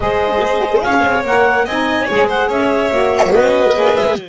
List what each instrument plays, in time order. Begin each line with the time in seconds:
0.00 double bass G#3, saxophone G#4, violin C5, clarinet D#5
0.82 double bass C#4, violin C#5, clarinet F5
1.04 double bass C4
1.24 double bass A#3, saxophone A#4, clarinet F#5
1.65 double bass C4, saxophone D#4, violin D#5, clarinet G#5
2.05 double bass G#3, saxophone G#4, violin C#5
2.27 violin C5, clarinet F#5
2.48 double bass C#4, violin C#5, clarinet E5
2.91 double bass A#3, saxophone F#4
3.33 double bass B3, violin B4, clarinet D#5
3.74 double bass A#3, saxophone G#4
3.95 double bass G#3, clarinet E5